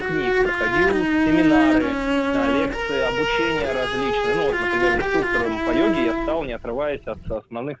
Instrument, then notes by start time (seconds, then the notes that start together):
cello
0.00 F#4
0.45 F4
0.90 D#4
1.80 C#4
2.72 A#4
3.64 G#4
4.52 F4
5.00 G4
5.22 F4
5.43 E4